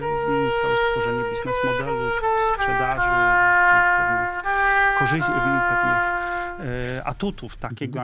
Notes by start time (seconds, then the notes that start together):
0.00 A#4
1.46 B4
1.86 A#4
2.21 A4
2.57 G4
2.96 F4
4.43 G4
5.18 F4